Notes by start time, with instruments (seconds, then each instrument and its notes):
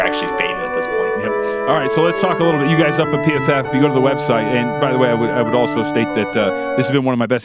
0.00 tuba D4, trombone F#4, horn A4, trumpet D5
0.31 tuba C#4
0.58 tuba B3, horn B4
0.90 tuba A3
1.21 tuba G#3, trombone E4
1.80 tuba A3, horn A4, trumpet C#5
2.13 tuba G3
2.41 tuba F#3, trombone F#4, trumpet D5
2.71 tuba E3
3.02 tuba D3, trombone E4, trumpet E5
3.34 tuba C#3
3.63 tuba D3, trombone D4, trumpet F#5
5.16 tuba D4
5.45 trumpet E5
5.75 trumpet F#5
6.06 horn B4
6.34 tuba A#3, trombone C#4, horn C#5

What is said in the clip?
actually fading at this point. Yep. All right, so let's talk a little bit. You guys up at PFF, if you go to the website, and by the way, I would, I would also state that uh, this has been one of my best